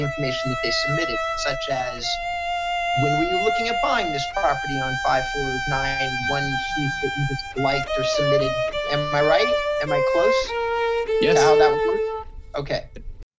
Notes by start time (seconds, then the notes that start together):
0.00 E5
2.01 F5
4.33 G5
7.56 F5
7.86 D#5
8.14 D5
8.41 D#5
8.72 D5
9.86 C5
10.47 A#4
11.07 A4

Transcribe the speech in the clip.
information that they submitted, such as, when were you looking at buying this property on 5491 sheet that you just liked or submitted? Am I right? Am I close? Yes. To how that would work? Okay.